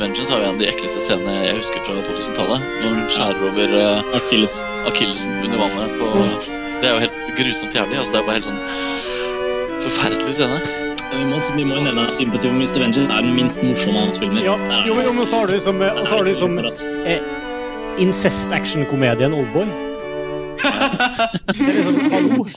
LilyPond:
<<
  \new Staff \with { instrumentName = "violin" } { \time 4/4 \tempo 4 = 93 ais'4 c''4 cis''4 dis''4 | f''4 g''4 dis''4 f''4 | g''8 f''8 dis''4 f''4 g''4 | gis''4 fis''4 d''4 e''4 |
fis''4 g''4 fis''4 e''4~ | e''4 d''8 e''2~ e''8 | d''2 fis''2 | e''2~ e''8 d''4. | }
  \new Staff \with { instrumentName = "violin" } { \time 4/4 f'4 c''4. ais'8 gis'8 g'8 | f'4 ais'4 c''2 | b'4 g'8 dis'8 ais'2 | b'4 cis''4 b'4. a'8~ |
a'4 b'4 fis'4 b'4 | e'4 a'4 b'4 a'8 e'8 | fis'2 a'4 b'4~ | b'4 a'2. | }
  \new Staff \with { instrumentName = "viola" } { \time 4/4 cis'4 f'2 dis'4 | ais'8 gis'8 g'8 f'8 g'4 gis'4 | d'4 dis'8 gis'8 d'4 dis'4~ | dis'4 cis'4 fis'4 e'4 |
d'1 | cis'4 d'2 cis'4 | a2 d'2~ | d'2 cis'4 fis'4 | }
  \new Staff \with { instrumentName = "cello" } { \time 4/4 ais4 a4 ais4 c'4 | d'4 dis'8 d'8 c'8 ais8 gis4 | g4 c'4 ais4 dis'4 | gis4 ais4 b4 cis'4 |
d'4 b4 a4 g8 fis8 | g8 e8 fis4 g4 a4 | d2 d'8 cis'8 b8 a8 | g4 a2 d4 | }
>>